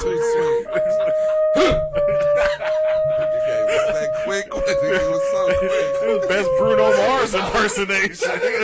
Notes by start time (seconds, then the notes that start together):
0.00 A#4
0.65 D#5
1.92 D5
2.59 D#5
4.49 C#5
6.41 C5